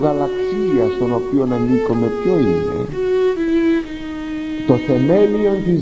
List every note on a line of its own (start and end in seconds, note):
0.00 1.43 F#4
1.47 1.68 G#4
1.68 1.92 A4
1.93 2.88 G#4
2.92 3.36 F#4
3.36 3.84 E4
3.84 5.73 D#4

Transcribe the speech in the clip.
γαλαξίας στον οποίο ανήκουμε ποιο είναι; Το θεμέλιο της